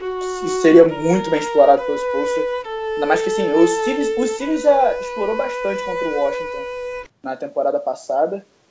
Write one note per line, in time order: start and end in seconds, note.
0.00 0.88 F#4
0.89 1.77 A#4
1.77 2.64 B4
2.64 4.39 A4
4.39 7.04 B4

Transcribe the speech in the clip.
isso seria muito bem explorado pelos Posters Ainda mais que assim, o Stevens, o Stevens já explorou bastante contra o Washington na temporada passada.